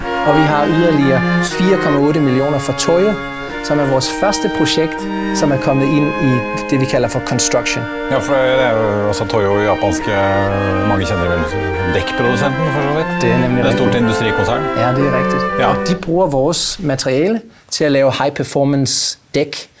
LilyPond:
<<
  \new Staff \with { instrumentName = "oboe" } { \time 4/4 \tempo 4 = 120 ais'4 c''4 d''4 dis''4 | f''1 | g''2 ais''4 gis''4~ | gis''2 f''2~ |
f''2. g''4 | ais''4 gis''8 g''8 f''4 g''4~ | g''2 a''4 g''4 | f''4 e''4 d''2 | }
  \new Staff \with { instrumentName = "flute" } { \time 4/4 f'8 g'8 gis'2 ais'8 c''8 | cis''2. ais'4~ | ais'2. c''4~ | c''2 ais'2~ |
ais'1~ | ais'4 dis''4 d''8 c''8 ais'4 | c''2. b'4 | a'4 g'8 c''4. b'4 | }
  \new Staff \with { instrumentName = "cello" } { \time 4/4 cis'4 dis'4 f'4 fis'4 | gis'2. f'4 | dis'1~ | dis'2 d'2~ |
d'2. dis'4 | f'4 dis'4 ais'8 gis'8 g'8 f'8 | dis'8 d'8 e'4 f'8 e'8 d'4 | c'8 d'8 e'4 a'4 g'8 fis'8 | }
  \new Staff \with { instrumentName = "cello" } { \time 4/4 ais4 gis8 fis8 f4 dis4 | cis2. d'4 | dis'2 g4 gis4~ | gis2 ais2~ |
ais2. dis'4 | d'4 c'4 ais4 dis'8 d'8 | c'8 g8 c'4 f4 g4 | a8 b8 c'4 fis4 g4 | }
>>